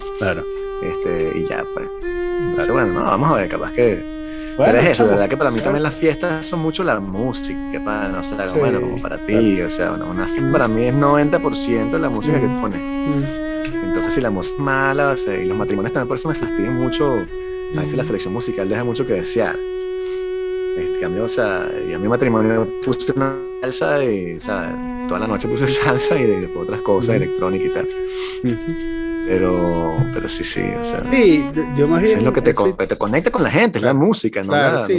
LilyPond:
\new Staff \with { instrumentName = "viola" } { \time 4/4 \tempo 4 = 59 g'2 f'4 dis'4~ | dis'2. cis'4~ | cis'4 dis'4 e'8 dis'8 cis'4 | b8 cis'8 dis'8 e'8 fis'2 |
e'4 fis'2.~ | fis'1 | b4 gis'4 fis'2 | e'2 ais8 b16 cis'16 b4 | }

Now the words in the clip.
Claro. Este, y ya, pues. Entonces, bueno, no, vamos a ver, capaz que. Bueno, es eso, de verdad que para mí también las fiestas son mucho la música, para, no, o sea, bueno, como para ti, o sea, una, fiesta para mí es 90% la música que pones. Entonces, si la música es mala, o sea, y los matrimonios también por eso me fastidian mucho, a veces la selección musical deja mucho que desear. Este cambio, o sea, yo a mi matrimonio puse una salsa y, o sea, toda la noche puse salsa y después otras cosas, electrónica y tal. Pero, pero sí, sí, o sea. Sí, yo más bien. Es lo que te, te conecta con la gente, es la música, no, la, sí,